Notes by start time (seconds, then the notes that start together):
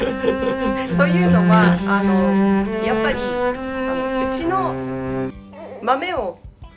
0.00 C4
0.89 F3
1.78 G3
2.65 A3
3.13 B3
3.54 C4
4.41 C3